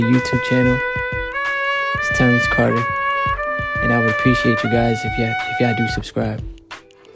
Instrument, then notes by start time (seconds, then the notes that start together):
trumpet
0.00 B4
1.33 C#5
1.97 D5
2.68 C#5
3.37 D5
4.63 F#5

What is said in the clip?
YouTube channel. It's Terrence Carter. And I would appreciate you guys if you if y'all do subscribe.